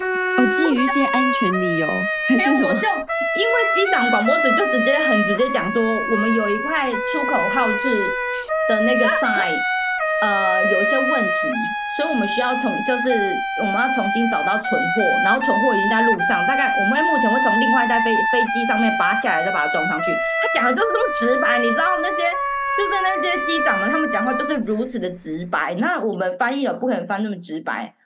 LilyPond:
\new Staff \with { instrumentName = "trumpet" } { \time 4/4 \tempo 4 = 78 fis'4 cis''4 dis''2 | e''4 fis''8 e''8 dis''4 cis''4~ | cis''4 b'2 dis''4 | fis''4 dis''2 gis''4~ |
gis''4 g''2 fis''8 g''8 | a''4 g''4 a''2 | g''4 fis''4 e''4 d''4~ | d''4 cis''4 d''2 | }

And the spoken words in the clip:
哦，基于一些安全理由， 还是我就因为机长广播室就直接很直接讲说，我们有一块出口号志 的那个 sign，呃，有一些问题，所以我们需要从就是我们要重新找到存货，然后存货已经在路上，大概我们目前会从另外一台飞飞机上面拔下来，再把它装上去。他讲的就是这么直白，你知道那些就是那些机长们，他们讲话就是如此的直白，那我们翻译也不可能翻那么直白。